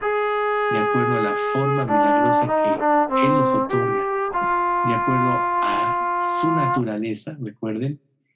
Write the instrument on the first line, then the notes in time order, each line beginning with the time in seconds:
trombone
0.01 G#4
1.87 D4
2.47 D#4
2.79 D4
3.08 C4
3.69 G4
4.33 F4